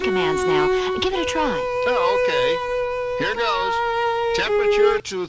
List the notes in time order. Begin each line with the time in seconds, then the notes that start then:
0.00 F#4
1.13 B4
3.34 A#4
4.47 G#4